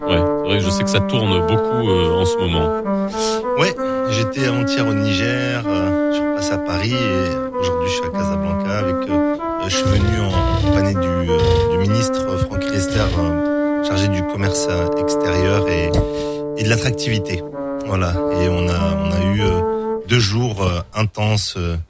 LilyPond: \new Staff \with { instrumentName = "bassoon" } { \time 4/4 \tempo 4 = 96 d4 g4 a4 ais4 | a8 g8 a8 b8 c'4 cis'4~ | cis'4 d'2 c'4 | b4 g4 c'8 d'8 e'8 c'8 |
f'8 e'8 d'8 c'8 ais4 c'4 | cis'4 d'2 d4~ | d1 | cis4 d4 g4 a4 | }